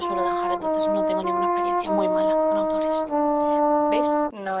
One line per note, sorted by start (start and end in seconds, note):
0.00 0.61 F4
0.61 1.23 D#4
1.23 1.85 F4
1.85 3.08 D#4
3.08 4.31 D4